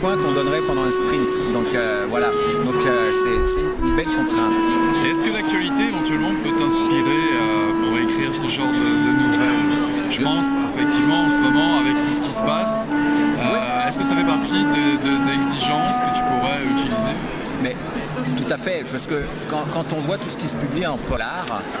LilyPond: \new Staff \with { instrumentName = "clarinet" } { \time 4/4 \tempo 4 = 112 fis'1 | gis'4 fis'2 e'8 dis'8 | e'2 dis'8 cis'8 dis'4 | e'1 |
d'2. cis'4 | d'2. a4 | d'4 a8 b8 cis'4 d'4 | cis'4 b2 cis'8 a8 | }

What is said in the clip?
poing qu'on donnerait pendant un sprint. Donc voilà, donc c'est une belle contrainte. Est-ce que l'actualité éventuellement peut t'inspirer euh, pour écrire ce genre de, nouvelles Je pense effectivement en ce moment avec tout ce qui se passe. Euh, est-ce que ça fait partie d'exigences que tu pourrais utiliser? Mais tout à fait, parce que quand, on voit tout ce qui se publie en polar,